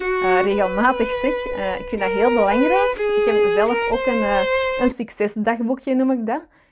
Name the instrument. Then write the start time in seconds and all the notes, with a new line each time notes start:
violin
0.00 F#4
0.48 B4
1.98 A#4
2.46 B4
2.97 G#4
3.68 A#4
3.91 C5